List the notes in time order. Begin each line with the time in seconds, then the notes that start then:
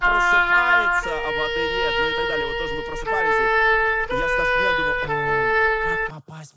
0.01 F4
1.02 A#4
3.05 A4
4.09 B4
5.08 A4